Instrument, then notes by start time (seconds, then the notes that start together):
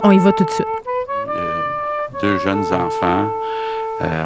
saxophone
0.00 A4
0.84 B4
1.05 C#5
1.26 D5
2.11 C#5
2.49 A4